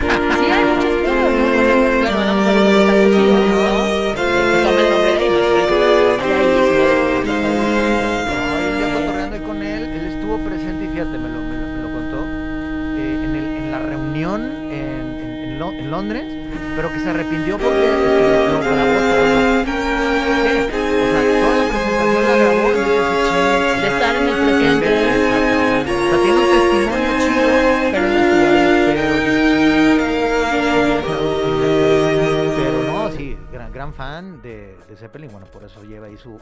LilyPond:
<<
  \new Staff \with { instrumentName = "violin" } { \time 4/4 \tempo 4 = 58 ais'4 c''4 d''4 dis''4 | f''8 dis''8 d''4 c''4 f''4~ | f''4 g''2.~ | g''1~ |
g''4 dis''4 f''4 g''4 | gis''2 f''4. fis''8 | gis''4 ais''4 gis''4 f''4 | g''4 f''4 dis''2 | }
  \new Staff \with { instrumentName = "violin" } { \time 4/4 f'2 ais'2 | c''4 ais'8 gis'8 g'4 c''4 | ais'1~ | ais'1~ |
ais'4 g'4 gis'4 ais'4 | gis'4 c''4 cis''4 gis'4~ | gis'4 cis''4 c''4 ais'4~ | ais'1 | }
  \new Staff \with { instrumentName = "viola" } { \time 4/4 d'4 c'4 g'2 | f'2 dis'2 | d'4 dis'2.~ | dis'1~ |
dis'4 ais4 c'4 cis'4 | dis'4 gis'2 cis'4 | dis'4 f'4 dis'4 f'4 | dis'4. d'8 g'2 | }
  \new Staff \with { instrumentName = "cello" } { \time 4/4 ais4 a4 g2 | a4 ais8 b8 c'8 ais8 gis4 | ais4 dis2.~ | dis1 |
dis'4 cis'4 c'4 ais4 | c'4 gis4 cis'2 | c'4 ais4 c'4 d'4 | dis'4 ais4 dis2 | }
>>